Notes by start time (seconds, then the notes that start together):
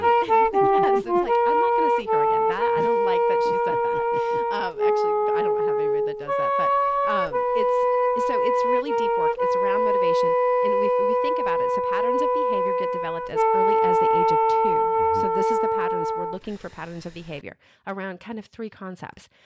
0.00 A#4
0.27 A4
0.50 G4
1.03 F4
1.25 A#4
2.05 A4
2.57 A#4
4.73 G#4
6.25 C#5
7.30 B4
8.84 A#4
9.36 B4
13.32 A4